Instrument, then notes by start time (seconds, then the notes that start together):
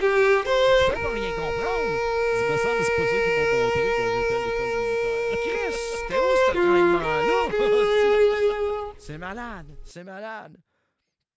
violin
0.00 G4
0.45 C5
0.94 A#4
6.10 C5
6.54 F4
7.02 A#4
7.50 G#4